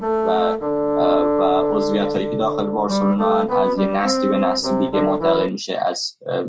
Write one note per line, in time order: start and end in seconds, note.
0.00 0.58 A3
0.59 2.87 D3
2.87 3.17 G3
3.17 3.46 A3
3.48 3.76 B3
3.76 4.02 G3
4.02 4.60 C4
4.62 4.91 C3
4.91 5.19 D3
5.19 5.48 E3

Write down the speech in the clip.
و و عضویت هایی که داخل بارسلونا از یه نسلی به نسل دیگه منتقل میشه از